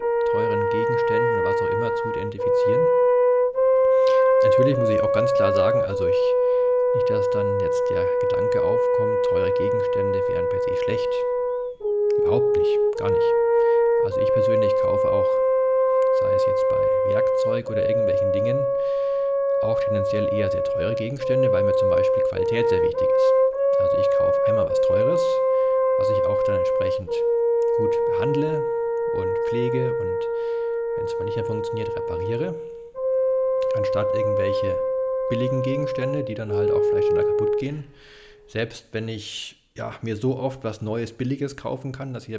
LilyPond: \new Staff \with { instrumentName = "horn" } { \time 4/4 \tempo 4 = 51 ais'2 b'4 c''4 | cis''4 b'2.~ | b'2 gis'4 ais'4 | c''2. cis''4~ |
cis''2 c''4 ais'8 c''8 | cis''4 c''2 ais'4~ | ais'1 | c''2. gis'4 | }